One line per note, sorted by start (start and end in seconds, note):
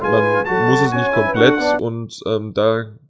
0.00 0.45 G#3
0.00 0.45 F4
0.00 0.47 B4
0.00 0.44 G#5
0.44 0.92 F#3
0.44 1.12 F#4
0.44 0.92 A4
0.44 0.89 A5
0.91 1.37 C#4
0.91 1.26 C#5
0.91 1.34 G#5
1.12 1.34 E4
1.26 1.37 B4
1.34 1.58 D4
1.34 1.58 F#4
1.34 1.58 A4
1.34 1.78 F#5
1.58 1.79 B3
1.58 1.79 D4
1.58 1.79 D5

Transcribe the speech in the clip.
Man muss es nicht komplett und ähm, da